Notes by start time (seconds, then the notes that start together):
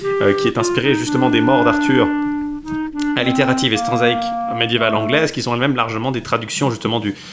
0.00 G4
0.54 F4
0.80 D#4
1.04 D4
2.62 D#4
2.92 D4
3.17 C4
3.70 A#3
4.74 A3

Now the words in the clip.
euh, qui est inspiré justement des morts d'Arthur allitérative et stanzaïque médiévale anglaise, qui sont elles-mêmes largement des traductions justement du,